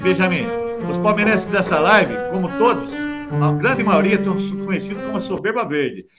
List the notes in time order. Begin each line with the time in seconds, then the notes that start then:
0.01 C#4
0.18 C4
0.39 A#3
0.81 F3
1.29 F#3
1.45 G#3
1.69 A#3
2.07 B3
2.47 C#4
2.92 D4
3.30 D3
3.72 G3
4.95 C4